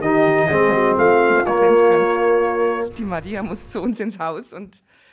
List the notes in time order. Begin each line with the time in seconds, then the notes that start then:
0.00 D#3 D#4 G4 D#5
0.49 G#3 C4 G#4
0.73 F#4
0.95 A3 F4 F5
1.45 A#3 C#5